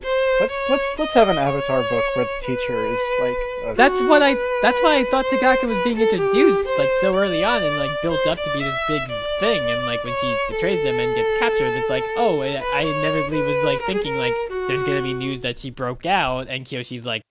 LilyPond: \new Staff \with { instrumentName = "violin" } { \time 4/4 \tempo 4 = 124 c''4 cis''4 dis''4 cis''4~ | cis''4 b'2~ b'8. fis'16~ | fis'8. b'2 c''4 b'16~ | b'16 a'8 g'4 c''4 d''4~ d''16~ |
d''8. c''8 d''8 e''4 d''4~ d''16~ | d''8. cis''4 a'2~ a'16~ | a'2 b'8 cis''4 b'8~ | b'8 ais'16 gis'16 ais'4 fis'2 | }